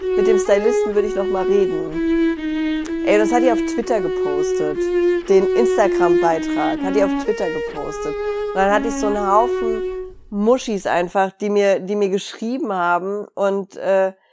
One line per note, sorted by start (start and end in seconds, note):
0.00 0.44 F#4
0.44 0.92 G#4
0.94 1.90 F#4
1.93 2.37 E4
2.37 2.84 D#4
2.87 3.82 E4
3.83 4.74 F#4
4.74 5.22 F4
5.27 5.82 F#4
5.82 6.29 F4
6.31 6.77 D#4
6.77 7.24 C#4
7.24 7.72 A#4
7.75 8.69 G#4
8.69 9.15 C#4
9.15 10.10 F#4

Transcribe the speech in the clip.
Mit dem Stylisten würde ich noch mal reden. Ey, das hat die auf Twitter gepostet. Den Instagram-Beitrag hat die auf Twitter gepostet. Und dann hatte ich so einen Haufen Muschis einfach, die mir, die mir geschrieben haben und äh,